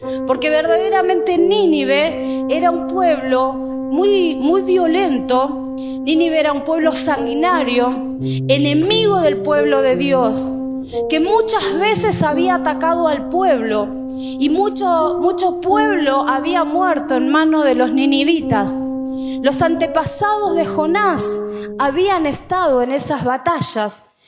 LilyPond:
\new Staff \with { instrumentName = "tuba" } { \time 4/4 \tempo 4 = 88 c'8 b8 a4 g4 c'4~ | c'1~ | c'4 cis'4 c'8 ais8 c'4 | c4 f8 g8 a8 f8 c'4 |
ais8 a8 g8 f8 c'2~ | c'2 f'4 d'4~ | d'4 dis'2 c'4~ | c'4 cis'4 g4 gis4 | }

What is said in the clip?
Porque verdaderamente Nínive era un pueblo muy, muy violento. Nínive era un pueblo sanguinario, enemigo del pueblo de Dios, que muchas veces había atacado al pueblo y mucho, mucho pueblo había muerto en manos de los ninivitas. Los antepasados de Jonás habían estado en esas batallas